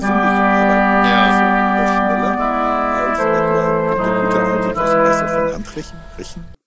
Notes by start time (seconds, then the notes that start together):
0.00 G3 B3 G4 D5
2.37 G#3 E4
3.16 E3 A3 C5
3.94 A2 F#3 D#4
4.73 E3 G#3 E4 B4